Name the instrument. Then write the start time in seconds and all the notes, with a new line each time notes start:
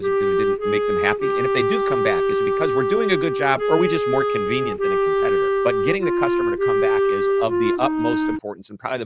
clarinet
0.00 G4
0.58 G#4
1.18 G4
3.56 G#4
4.78 G4
5.98 F4
6.57 G4
7.47 F4
7.77 D#4